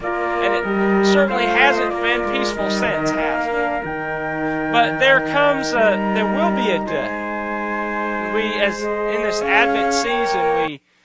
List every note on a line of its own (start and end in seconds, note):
0.00 0.62 A#3
0.00 0.64 F4
0.00 1.28 A#4
0.00 0.61 D5
0.61 1.28 G3
0.61 1.28 G4
0.61 1.25 D#5
1.28 1.91 A3
1.28 2.54 F4
1.28 1.91 C5
1.28 1.75 F5
1.75 1.89 D#5
1.89 2.23 A#3
1.89 6.86 A#4
1.89 2.53 D5
2.24 2.56 G#3
2.54 2.88 G3
2.54 3.50 D#4
2.54 3.19 D#5
2.88 3.18 D#3
3.18 3.82 A#3
3.18 3.82 F5
3.51 3.83 D4
3.84 5.74 D#3
3.84 8.77 D#4
3.84 5.75 G5
5.74 6.86 G3
5.74 6.86 A#5
6.86 9.41 G#3
6.86 9.41 C5
6.86 8.77 G#5
8.77 10.05 G#4
8.77 9.41 D#5
9.41 10.05 C#4
9.41 10.68 C#5
9.41 10.05 F5
10.05 10.68 A#3
10.05 10.68 A#4
10.05 10.68 G5